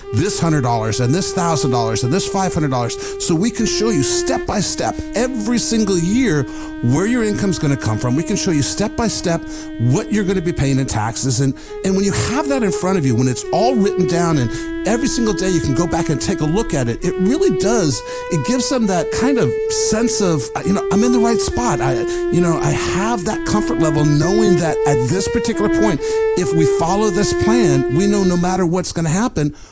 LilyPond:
\new Staff \with { instrumentName = "viola" } { \time 4/4 \tempo 4 = 67 g'1 | f'4 dis'2.~ | dis'1~ | dis'4 gis'2 fis'4 |
e'2. fis'4 | b'4 a'2 g'4 | f'2 e'4 f'8 a'8 | ais'8 e'8 a'8 g'8 f'2 | }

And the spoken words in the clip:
this $100 and this $1,000 and this $500. So we can show you step by step every single year where your income's going to come from. We can show you step by step what you're going to be paying in taxes. And, and when you have that in front of you, when it's all written down and every single day you can go back and take a look at it, it really does. It gives them that kind of sense of, you know, I'm in the right spot. I, you know, I have that comfort level knowing that at this particular point, if we follow this plan, we know no matter what's going to happen,